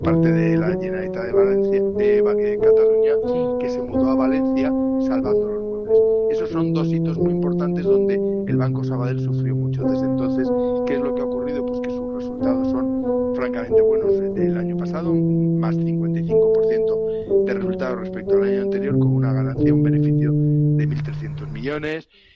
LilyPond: \new Staff \with { instrumentName = "tuba" } { \time 4/4 \tempo 4 = 92 e4 fis4 g4 gis4 | a4 b4 c'2 | gis4 a4 e4 f4 | g4 c2 c'4 |
b2. c'4 | b4 a8 g8 f4 e4~ | e4 a4. g8 fis4 | g4 c4 d2 | }